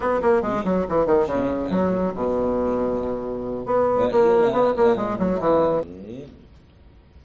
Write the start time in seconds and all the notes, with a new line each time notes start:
0.00 B3
0.21 A#3
0.41 G#3
0.64 F#3
0.88 E3
1.06 D#3
1.26 C#3
1.70 F#3
2.14 B2
3.65 B3
4.11 A#3
4.52 B3
4.76 A#3
4.96 G#3
5.19 F#3
5.39 E3